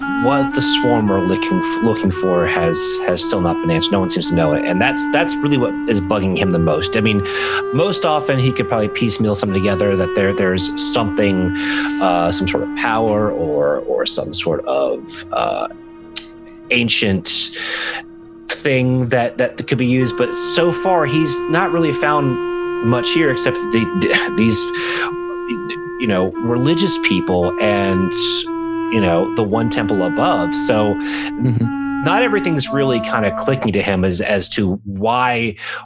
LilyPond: \new Staff \with { instrumentName = "clarinet" } { \time 4/4 \tempo 4 = 57 cis'8 d'8 e'4 fis'4 e'4 | d'2 g'2~ | g'4 fis'4 d'2~ | d'4 e'2.~ |
e'2. f'4~ | f'1~ | f'4 e'4 f'4 e'4 | d'2 cis'4 a4 | }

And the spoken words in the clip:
what the swarm are looking looking for has has still not been answered. No one seems to know it, and that's that's really what is bugging him the most. I mean, most often he could probably piecemeal something together that there there's something, uh, some sort of power or or some sort of uh, ancient thing that that could be used. But so far, he's not really found much here except the, these you know religious people and you know the one temple above so Mhm. not everything's really kind of clicking to him as as to why